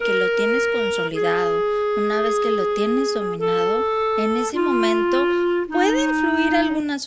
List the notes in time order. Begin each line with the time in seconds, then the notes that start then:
0.00 A#4
1.13 G#4
3.39 A4
4.53 F4
5.68 D#4